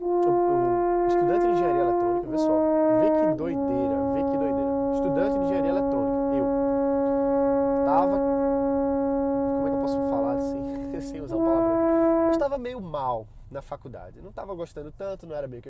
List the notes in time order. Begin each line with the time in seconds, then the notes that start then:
0.00 F4
2.24 D#4
3.39 C#4
11.28 E4